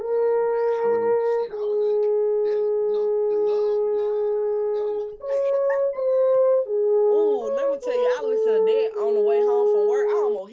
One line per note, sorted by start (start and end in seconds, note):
0.00 1.48 A#4
1.49 5.19 G#4
5.20 5.94 C#5
5.95 6.65 C5
6.65 7.39 G#4
7.40 7.77 C#5
7.81 8.19 B4
8.19 8.92 A4
8.92 10.38 G#4